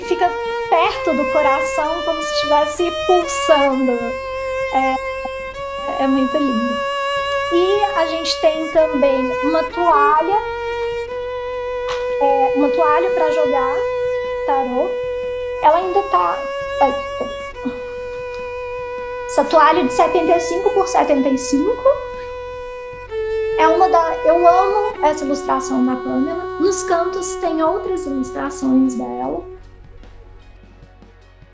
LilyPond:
\new Staff \with { instrumentName = "violin" } { \time 4/4 \tempo 4 = 65 ais'4 c''4 d''4 dis''8 cis''8 | c''2 cis''2~ | cis''4. b'4 ais'16 gis'16 ais'4 | b'1~ |
b'4 cis''2 b'4~ | b'1~ | b'4 a'4 b'4 fis'4~ | fis'1 | }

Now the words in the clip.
fica perto do coração como se estivesse pulsando, é, é muito lindo. E a gente tem também uma toalha é, uma toalha para jogar tarô. Ela ainda tá. Essa toalha de 75 por 75 é uma da. Eu amo essa ilustração da Pamela. Nos cantos tem outras ilustrações dela.